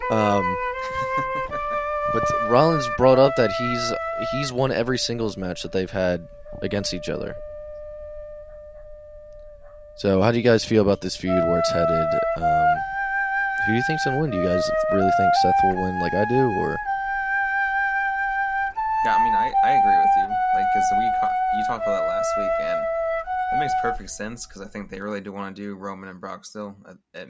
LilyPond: \new Staff \with { instrumentName = "flute" } { \time 4/4 \tempo 4 = 80 b'4 c''4 d''2 | e''2 d''2~ | d''1~ | d''2. e''4~ |
e''8 f''8 g''2 dis''4 | f''8 g''8 gis''4. g''4.~ | g''4 a''4 g''4 fis''4~ | fis''4 e''2 fis''4 | }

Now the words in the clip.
Um, but Rollins brought up that he's he's won every singles match that they've had against each other. So, how do you guys feel about this feud? Where it's headed? Um, who do you think's gonna win? Do you guys really think Seth will win, like I do, or yeah. I mean, I I agree with you. Like, because we you talked about that last week, and that makes perfect sense. Because I think they really do want to do Roman and Brock still at, at